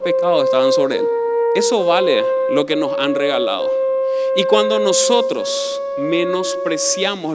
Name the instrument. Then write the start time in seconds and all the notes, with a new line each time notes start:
horn
0.00 C5
0.89 A#4
1.76 C5
2.68 C#5
3.57 C5
5.34 C#5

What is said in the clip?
pecados estaban sobre él. Eso vale lo que nos han regalado. Y cuando nosotros menospreciamos